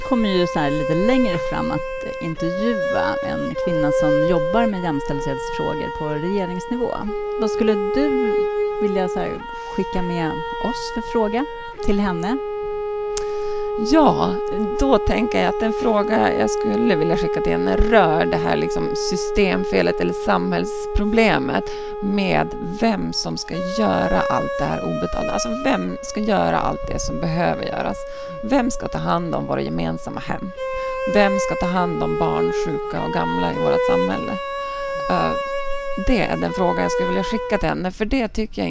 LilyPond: \new Staff \with { instrumentName = "violin" } { \time 4/4 \tempo 4 = 51 c''2 cis''4 c''4 | ais'2 gis'2 | ais'2 gis'2~ | gis'1~ |
gis'1 | cis''4 dis''4 cis''2~ | cis''2 c''4 gis'4 | ais'8 b'8 cis''2 b'4 | }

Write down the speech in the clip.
kommer ju så här lite längre fram att intervjua en kvinna som jobbar med jämställdhetsfrågor på regeringsnivå. Vad skulle du vilja så här, skicka med oss för fråga till henne? Ja, då tänker jag att en fråga jag skulle vilja skicka till henne rör det här liksom systemfelet eller samhällsproblemet med vem som ska göra allt det här obetalda. Alltså vem ska göra allt det som behöver göras? Vem ska ta hand om våra gemensamma hem? Vem ska ta hand om barn, sjuka och gamla i vårt samhälle? Eh, det är den frågan jag skulle vilja skicka till henne. För det tycker jag